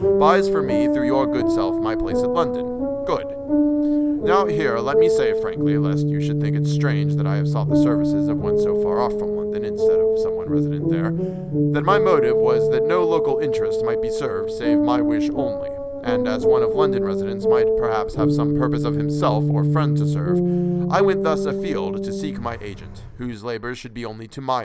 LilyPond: \new Staff \with { instrumentName = "tuba" } { \time 4/4 \tempo 4 = 86 g4 d'4 e'4 b4 | cis'4 d'4 gis4 a4 | d2. d'4 | gis2 a4 d8 e8 |
fis8 d8 a2.~ | a4 d'4 cis'4 b8 a8 | g4 a4 d2~ | d4 f4 g2 | }